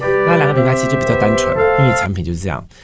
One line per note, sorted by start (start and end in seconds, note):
0.00 0.52 G3
0.00 1.55 G4
0.00 0.53 B4
0.00 0.52 D5
0.52 1.04 C4
0.52 2.06 C5
0.52 1.57 E5
1.06 1.56 B3
1.55 2.06 A3
1.55 2.06 A4
1.55 2.06 F5